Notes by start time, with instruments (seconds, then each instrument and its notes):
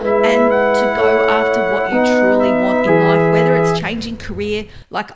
0.00 tuba G#3, trombone E4, horn B4, trumpet E5
0.50 trumpet F#5
0.95 tuba A3, horn C#5
1.90 tuba B3, trombone D#4, horn B4
2.39 trumpet E5
2.84 tuba E3, trombone G#4